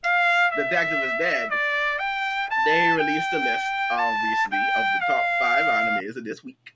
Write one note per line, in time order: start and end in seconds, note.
0.03 0.51 F5
0.51 1.50 E5
1.50 1.99 D5
1.99 2.49 G5
2.50 2.98 A5
2.98 3.97 G5
3.97 4.47 A5
4.51 5.00 G5
5.00 6.00 F5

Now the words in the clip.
Detective is Dead, they released a list um recently of the top five animes of this week.